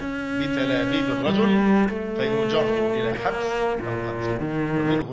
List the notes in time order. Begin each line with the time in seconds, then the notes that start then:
0.00 C#4
1.25 G3
1.89 A3
3.16 A#3
3.80 A#2
4.40 D#3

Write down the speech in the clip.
بتلابيب الرجل فيجر إلى حبس أو قتل. ومنه